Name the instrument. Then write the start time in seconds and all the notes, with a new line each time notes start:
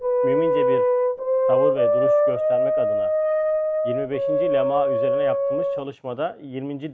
horn
0.00 B4
1.18 C5
1.76 D5
2.34 D#5
4.11 C#5